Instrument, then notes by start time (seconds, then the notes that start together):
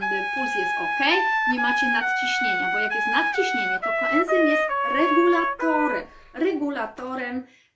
trumpet
0.00 G#5
1.10 A5
1.56 G#5
2.00 F#5
2.89 G#5
3.33 F#5
3.81 E5
4.27 D#5
4.68 C#5
5.59 B4